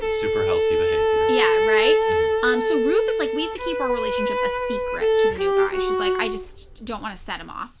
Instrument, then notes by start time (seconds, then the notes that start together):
violin
0.00 A4
3.58 B4
4.99 A4
5.38 G4
5.72 F#4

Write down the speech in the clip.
Super healthy behavior. Yeah, right. Um, so Ruth is like, we have to keep our relationship a secret to the new guy. She's like, I just don't want to set him off.